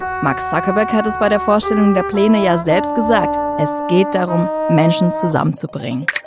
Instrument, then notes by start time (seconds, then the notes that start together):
trombone
0.00 F#4
1.62 G4
2.14 E4
2.66 D4
4.27 D#4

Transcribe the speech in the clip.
Mark Zuckerberg hat es bei der Vorstellung der Pläne ja selbst gesagt. Es geht darum, Menschen zusammenzubringen.